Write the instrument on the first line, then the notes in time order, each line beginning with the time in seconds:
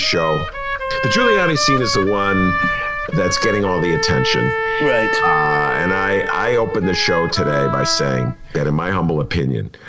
oboe
0.00 D#5
0.52 C#5
0.79 C5
1.54 D5
1.79 C#5
2.05 D5
3.11 C#5
3.62 A4
6.81 G#4
7.34 E4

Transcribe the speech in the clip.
show the Giuliani scene is the one that's getting all the attention. Right. Uh, and I, I opened the show today by saying that, in my humble opinion,